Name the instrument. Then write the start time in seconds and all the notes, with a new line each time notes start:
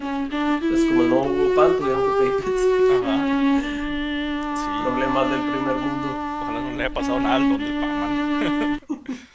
viola
0.00 C#4
0.31 D4
0.61 E4
1.24 F#4
1.80 G4
2.42 F#4
3.02 C#4
3.62 D4
6.98 C#4
7.58 D4